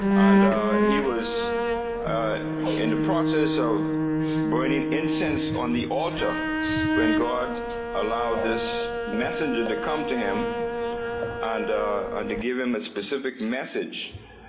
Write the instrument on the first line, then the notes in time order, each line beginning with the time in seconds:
cello
0.00 G3
0.53 G#3
1.03 A#3
2.06 D#3
6.17 D#4
7.22 A#3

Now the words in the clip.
And uh, he was uh, in the process of burning incense on the altar when God allowed this messenger to come to him and, uh, and to give him a specific message